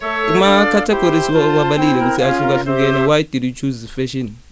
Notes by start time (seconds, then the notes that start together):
0.00 A3 A4 C#5 E5
0.42 D4 D5 F5
0.89 E4 G4 C5 G5
1.32 F4 A5
1.75 C4 E4 G5
1.99 A#4
2.18 C#4 F4 G#4 F5
2.41 A#4
2.65 C4 G4 C5 E5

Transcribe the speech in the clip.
ma categories wa- wabalile ukuthi ahlukahlukene why did you choose fashion